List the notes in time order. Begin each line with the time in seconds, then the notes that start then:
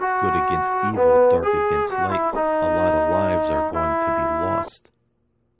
0.00 F#4
0.96 B3
1.42 G#4
1.90 F#4
2.10 E4
2.35 D#4
3.74 E4